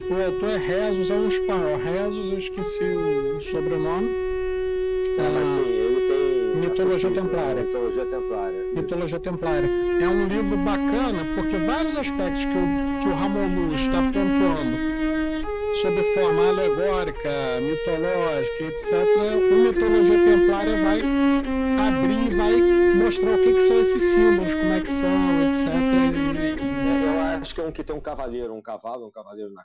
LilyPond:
\new Staff \with { instrumentName = "viola" } { \time 4/4 \tempo 4 = 70 fis'2. gis'4 | fis'1~ | fis'2. f'4 | cis'4 dis'4 cis'2 |
c'8 cis'8 dis'4 gis'2 | ais'2 gis'8 fis'8 f'4 | dis'8 cis'8 c'4 f'4 fis'4 | f'8 dis'8 cis'4 c'8 cis'16 dis'16 cis'4 | }